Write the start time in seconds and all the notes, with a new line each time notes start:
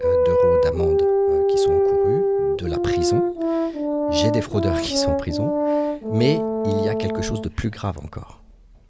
0.00 B4
0.74 G4
2.62 F4
3.35 E4
3.73 D4
4.50 E4
4.88 C#4
5.27 D4
6.01 A3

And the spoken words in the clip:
d'euros d'amende qui sont encourus, de la prison. J'ai des fraudeurs qui sont en prison, mais il y a quelque chose de plus grave encore.